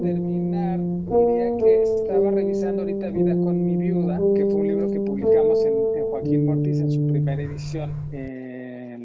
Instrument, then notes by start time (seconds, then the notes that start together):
tuba
0.00 F3
1.10 A#3
1.59 A3
2.10 G3
3.15 F3
4.17 G3
5.21 A3
6.22 D3